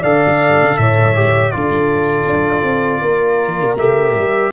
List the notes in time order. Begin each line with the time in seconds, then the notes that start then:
0.00 D3 A4 D5 F5
0.77 A2 C#5 E5
1.14 G4
1.51 D3 F4 A4 D5
2.24 D4
2.63 C4
3.01 A#3 A#4
3.77 A3 G4 E5
4.15 G3